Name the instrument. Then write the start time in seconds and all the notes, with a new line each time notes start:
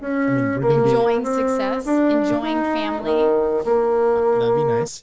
bassoon
0.00 C#4
0.61 A#3
1.22 C4
1.85 D4
2.42 D#4
3.03 D#3
3.64 A#3